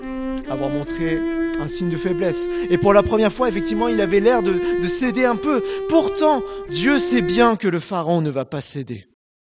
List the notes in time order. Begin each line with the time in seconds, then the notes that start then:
0.00 C4
0.45 D4
0.86 E4
1.67 F4
3.39 E4
4.17 F4
5.03 G4
6.68 F4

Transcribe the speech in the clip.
avoir montré un signe de faiblesse. Et pour la première fois, effectivement, il avait l'air de, céder un peu. Pourtant, Dieu sait bien que le pharaon ne va pas céder.